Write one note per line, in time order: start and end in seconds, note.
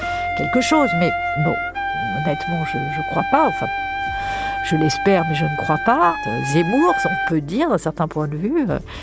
0.00 1.71 F5
1.74 6.02 G5
6.02 6.88 G#5
6.88 7.31 G5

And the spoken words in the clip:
quelque chose, mais bon, honnêtement, je ne crois pas. Enfin, je l'espère, mais je ne crois pas. Zemmour, on peut dire, d'un certain point de vue, euh,